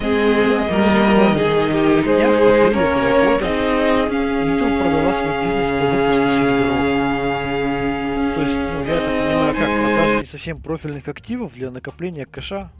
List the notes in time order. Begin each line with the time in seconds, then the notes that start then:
0.00 G#3 C4 G#4 D#5
0.67 G3 A#3 A#4
1.34 D#3 D#4 G#4
1.71 G4
2.04 G#3 G#4 C5
2.71 A#3 C#4 A#4 C#5
3.40 C4 D#4 G#4 D#5
4.08 C#4 F5
5.45 C#3
8.15 C#4
8.85 C4 D#4 D#5
9.53 G#3 C5 G#5